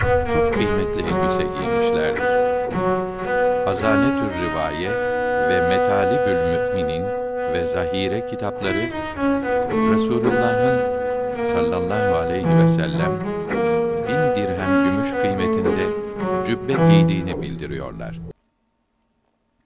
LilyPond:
\new Staff \with { instrumentName = "double bass" } { \time 4/4 \tempo 4 = 111 b8 ais8 gis4 fis4 ais4 | b4 fis4 b4 cis'4 | dis'4 b2.~ | b1 |
e'8 dis'8 cis'8 b8 a4 b4~ | b4 ais4 b4 e4 | fis8 gis8 ais4 b4 cis'4 | b8 a8 gis4 fis4 e4 | }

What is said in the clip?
çok kıymetli elbise giymişlerdir. Hazanetür Rivaye ve Metalibül Müminin ve Zahire kitapları Resulullah'ın sallallahu aleyhi ve sellem bin dirhem gümüş kıymetinde cübbe giydiğini bildiriyorlar.